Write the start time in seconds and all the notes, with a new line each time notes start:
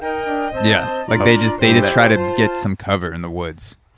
0.00 D#4 A#4 D#5 G5
0.25 D4
0.52 C4 C5 A5
1.06 D4 F4 D5 A#5
1.58 E4 G4 C5 G5
2.13 F4 A5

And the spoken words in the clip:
Yeah, like they just they just net- try to get some cover in the woods.